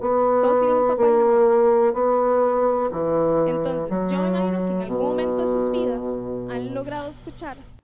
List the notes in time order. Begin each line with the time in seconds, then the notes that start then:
0.00 B3
0.97 A#3
1.93 B3
2.91 E3
3.89 F#3
4.86 B2